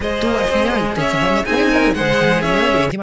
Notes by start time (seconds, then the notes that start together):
0.00 G#3 G#4 C5 D#5
0.22 A#3
0.50 C4
0.74 G#3
0.95 C#4 C#5 E5
1.45 C4 D#4 G#4 G#5
1.71 A#4
1.92 G#3 G#4 C5 F#5
2.41 C#4 C#5 E5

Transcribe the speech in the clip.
Tú al final te estás dando cuenta, pero como estás en el meollo y encima